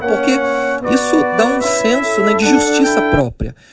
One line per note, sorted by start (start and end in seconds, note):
0.00 0.80 A#3
0.00 0.83 C#4
0.00 0.81 C#5
0.00 0.81 F#5
0.80 1.60 B3
0.80 1.63 F#4
0.80 2.02 B4
0.80 1.60 D5
1.60 2.40 C#4
1.60 2.43 E4
1.60 2.40 E5
2.02 3.21 A4
2.41 2.83 D4
2.41 3.21 D4
2.41 2.81 F#5
2.82 3.21 E4
2.82 3.21 G5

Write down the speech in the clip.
Porque isso dá um senso né, de justiça própria.